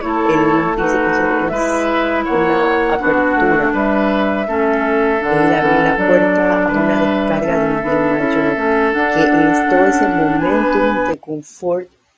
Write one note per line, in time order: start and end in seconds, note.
0.00 1.50 A3
0.00 0.75 E4
0.00 0.77 A4
0.00 0.74 C#5
0.77 1.51 D#4
0.77 1.51 F#4
0.77 1.48 B4
1.48 2.25 G#3
1.48 2.24 B4
1.48 2.22 E5
1.54 2.98 E4
2.24 3.00 A#3
2.24 2.98 C#5
2.24 3.74 F#5
2.98 3.35 B3
2.98 4.46 D4
2.98 3.73 F#4
3.35 3.72 A3
3.73 4.47 G3
3.73 4.47 B4
3.73 5.23 E5
4.47 5.21 A3
4.47 5.18 C#4
4.47 6.67 A4
5.18 5.59 D3
5.18 5.55 D4
5.18 5.97 F#5
5.59 5.96 E3
5.59 5.96 C#4
5.96 6.70 F#3
5.96 7.42 D4
5.96 6.71 D5
6.67 7.44 G3
6.67 7.42 B4
6.67 8.92 E5
7.42 7.83 A3
7.42 7.79 C#4
7.42 10.39 A4
7.82 8.17 B3
7.82 8.18 D4
8.17 8.54 C#4
8.17 8.55 E4
8.55 8.93 A3
8.55 8.91 C#4
8.91 11.13 D4
8.91 9.66 D4
8.91 10.38 F#5
9.66 10.40 C#4
10.38 11.14 B3
10.38 11.14 B4
10.38 11.12 G#5